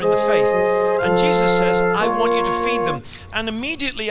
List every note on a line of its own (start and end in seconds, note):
0.00 0.51 G#3
0.00 1.01 G#4
0.00 1.99 C5
0.00 0.98 D#5
0.51 1.01 F#3
0.98 1.98 F3
0.98 2.01 A4
0.98 1.98 F5
1.98 2.98 A#3
1.98 3.01 F4
1.98 2.99 A#4
1.98 2.99 C#5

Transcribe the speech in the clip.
in the faith. And Jesus says, I want you to feed them. And immediately